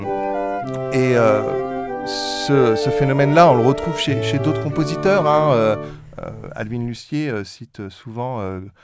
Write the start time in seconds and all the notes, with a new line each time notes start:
0.00 G3 D4 B4 G5
0.33 F5
0.61 C3 C4 G4 E5
1.23 C4
1.57 F5
1.87 B3 D4 G5
2.50 A3 A4
2.81 F5
3.12 G3 A#4 E5
3.43 A3 G4
3.75 A#4
4.07 A2 C#4 A4
4.38 G4
4.68 D3 A3 F#4 D5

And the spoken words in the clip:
Et ce, phénomène-là, on le retrouve chez, d'autres compositeurs. Hein, Alvin Lucier cite souvent